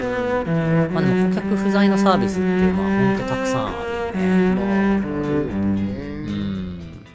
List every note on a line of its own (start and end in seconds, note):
0.00 0.45 B3
0.45 0.89 E3
0.89 1.35 F#3
1.41 2.31 G3
2.31 2.74 F#3
2.74 3.19 G3
3.19 3.65 C4
3.69 4.13 A#3
4.13 4.57 F#3
4.57 5.02 G3
5.03 5.48 D3
5.49 5.94 G2